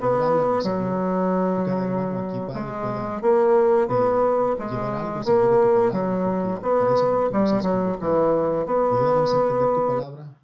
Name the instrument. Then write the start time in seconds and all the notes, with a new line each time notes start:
bassoon
0.00 B3
0.63 F#3
2.54 G#3
3.21 A#3
3.87 B3
4.58 G#3
5.25 A#3
5.92 F#3
6.62 B3
7.32 G3
7.62 F#3
8.00 E3
8.66 B3